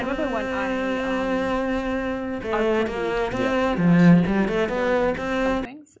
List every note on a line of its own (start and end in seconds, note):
0.00 2.40 C4
2.42 2.86 A3
2.86 3.31 A#3
3.31 3.77 C4
3.77 4.23 F3
4.26 4.48 G3
4.48 4.68 A3
4.68 5.14 B3
5.17 5.63 C4